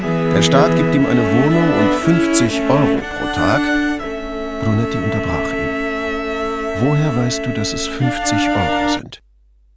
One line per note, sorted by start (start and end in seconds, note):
0.00 1.02 E3
0.00 0.99 B3
0.00 0.99 G#4
0.00 3.00 E5
0.99 1.51 A3
0.99 1.49 C#4
0.99 8.49 A4
1.51 2.01 B3
1.51 2.01 D4
2.01 2.48 C#4
2.01 2.50 E4
2.48 2.98 A3
2.48 3.00 C#4
2.99 3.99 D4
2.99 4.01 D4
2.99 3.99 F#5
3.99 8.02 A3
3.99 8.00 C#4
3.99 7.99 E5
8.00 8.99 D4
8.00 8.99 F5
8.51 8.99 A#4